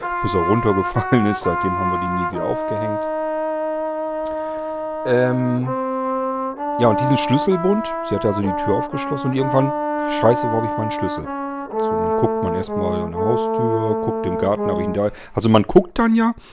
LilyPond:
\new Staff \with { instrumentName = "trombone" } { \time 4/4 \tempo 4 = 128 f'2 fis'4 f'4~ | f'4 dis'2.~ | dis'1 | c'2 d'2 |
e'2 d'4 cis'4 | d'1 | cis'4 a2 gis4 | a2. gis4 | }